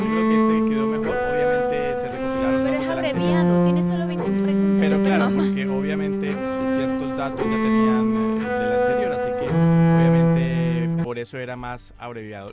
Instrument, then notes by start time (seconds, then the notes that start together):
double bass
0.00 A3
1.09 B3
2.13 C4
3.14 F3
4.23 G3
6.33 C4
7.40 A3
8.43 B3
9.49 E3